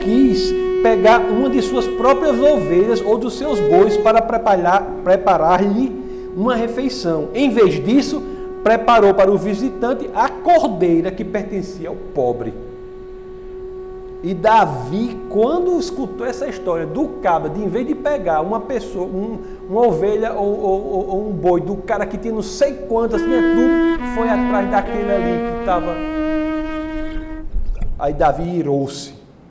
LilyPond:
\new Staff \with { instrumentName = "viola" } { \time 4/4 \tempo 4 = 70 fis'1 | gis'4 fis'2.~ | fis'1~ | fis'1~ |
fis'1~ | fis'1~ | fis'2. e'4 | b4 ais4 dis'2 | }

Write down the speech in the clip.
quis pegar uma de suas próprias ovelhas ou dos seus bois para preparar-lhe preparar uma refeição. Em vez disso, preparou para o visitante a cordeira que pertencia ao pobre. E Davi, quando escutou essa história do cabra, de em vez de pegar uma pessoa, um, uma ovelha ou, ou, ou, um boi do cara que tinha não sei quantas, tinha tudo, foi atrás daquele ali que estava. Aí Davi irou-se,